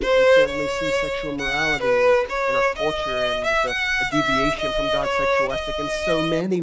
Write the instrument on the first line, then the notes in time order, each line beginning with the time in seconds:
violin
0.02 C5
0.46 C#5
1.38 F#5
1.79 B4
2.29 C#5
2.75 D#5
3.44 E5
3.67 F#5
4.11 E5
4.57 D#5
5.03 C#5
5.50 D#5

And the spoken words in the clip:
We certainly see sexual morality in, in our culture and just a, a deviation from God's sexual ethic in so many